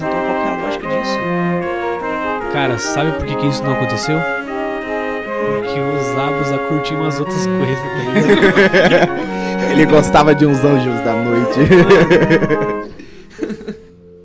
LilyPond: <<
  \new Staff \with { instrumentName = "trumpet" } { \time 4/4 \tempo 4 = 149 c''2 dis''2 | cis''4 c''4 ais'2 | gis'4 dis''4 f''4 dis''4~ | dis''2 f''2~ |
f''2 ais''2~ | ais''4 gis''4. fis''4.~ | fis''2 gis''4 f''4~ | f''8 dis''8 cis''4 dis''8. cis''16 c''4 | }
  \new Staff \with { instrumentName = "saxophone" } { \time 4/4 g'2 c''2~ | c''8 ais'4 gis'4 g'16 f'16 g'4 | dis'4 gis'2 g'4 | gis'4 c''4 cis''2~ |
cis''1 | dis''2~ dis''8 cis''16 b'16 ais'4~ | ais'2 gis'4. ais'8 | c''4 ais'2 gis'4 | }
  \new Staff \with { instrumentName = "horn" } { \time 4/4 dis'4. d'8 c'4 f'4~ | f'4 dis'4 f'4 dis'8 cis'8 | c'2 cis'4 dis'4~ | dis'4 gis'2.~ |
gis'2 fis'2~ | fis'4. f'16 dis'16 f'4 cis'4~ | cis'2 dis'4 cis'4 | c'4 f'4 dis'2 | }
  \new Staff \with { instrumentName = "cello" } { \time 4/4 c'4. ais8 gis8 g8 f4 | ais4 c'4 cis'4 dis'4 | gis2 cis'2 | c'4 gis4 cis'2~ |
cis'4 cis4 fis4 fis'8 f'8 | dis'8 cis'8 b8 gis8 cis'8 cis8 fis4~ | fis2 c'4 cis'4 | a4 ais8 gis8 g4 gis4 | }
>>